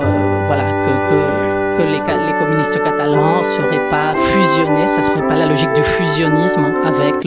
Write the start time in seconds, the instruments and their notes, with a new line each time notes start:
0.00 tuba G2, trombone D4, horn G4, trumpet B4
1.03 tuba G3
2.06 tuba F#3, trumpet A4, horn A4
3.09 tuba G3, trumpet B4
3.61 tuba B3, horn G4
4.13 trombone C4, tuba E4, trumpet C5
4.64 tuba D4, trombone D4, trumpet B4
5.17 tuba C4, trombone E4, trumpet A4
5.69 tuba A3
6.20 trombone D4, tuba D4, horn F#4
6.71 trombone C4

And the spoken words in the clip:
voilà que, les, communistes catalans ne seraient pas fusionnés, ça serait pas la logique du fusionnisme avec